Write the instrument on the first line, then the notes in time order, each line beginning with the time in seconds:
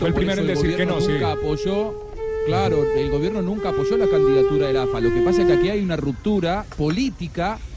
viola
0.00 G#4
2.16 A4
3.56 G4
4.99 F4